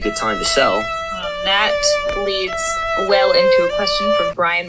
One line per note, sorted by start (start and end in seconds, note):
0.01 1.22 E5
1.22 2.46 D5
2.47 3.09 E5
3.09 3.69 C5
3.69 4.31 D5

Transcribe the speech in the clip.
good time to sell. Um, that leads well into a question from Brian